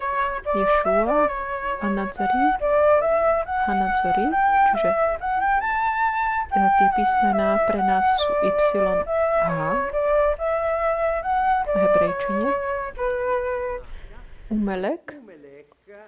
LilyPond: \new Staff \with { instrumentName = "flute" } { \time 4/4 \tempo 4 = 139 cis''4 d''4 e''8 d''8 cis''4~ | cis''4 fis''4 d''4 e''4 | fis''2 g''4 e''4 | fis''8 g''8 a''2 g''4 |
fis''4 e''4 fis''4 d''4~ | d''4 e''4 cis''4 d''4 | e''2 fis''4 d''4 | cis''2 b'2 | }